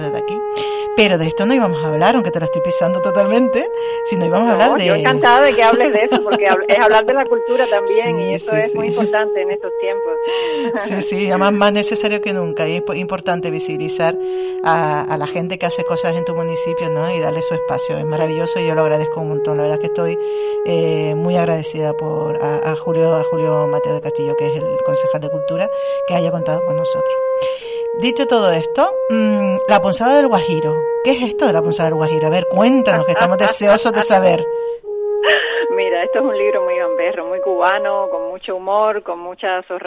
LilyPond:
\new Staff \with { instrumentName = "horn" } { \time 4/4 \tempo 4 = 50 gis'4 ais'4 c''4 ais'4 | gis'2 ais'4 gis'4 | ais'4 gis'2 fis'4~ | fis'4 b'2 ais'4 |
gis'2 ais'4 b'4 | ais'8 c''8 cis''4 c''4 ais'4 | c''4 ais'4 gis'8 ais'8 c''4 | ais'4 gis'8 ais'8 c''4 cis''4 | }